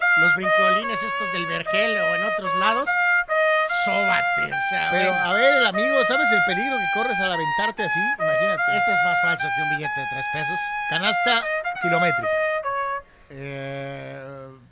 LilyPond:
\new Staff \with { instrumentName = "trumpet" } { \time 4/4 \tempo 4 = 147 f''4 dis''4 cis''2 | dis''2 cis''4 f''4 | dis''4 f''2 g''4~ | g''4 f''4 dis''4 f''4 |
g''2 ais''4 gis''4 | dis''4 f''2 g''4 | gis''2. f''4 | dis''8 f''16 fis''16 f''4 dis''4 cis''4 | }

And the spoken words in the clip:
Los brincolines estos del Vergel o en otros lados. Sóbate. O sea, Pero bueno. a ver, el amigo, ¿sabes el peligro que corres al aventarte así? Imagínate. Este es más falso que un billete de tres pesos. Canasta kilométrica. Eh,